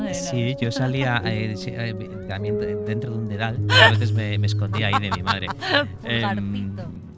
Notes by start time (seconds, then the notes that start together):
0.00 C#4
1.22 F#3
2.37 G#3
3.55 G#2
4.75 C#3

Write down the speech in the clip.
De la- Sí, yo salía eh, eh, también de- dentro de un dedal. A veces me, me escondía ahí de mi madre. Pulgarcito.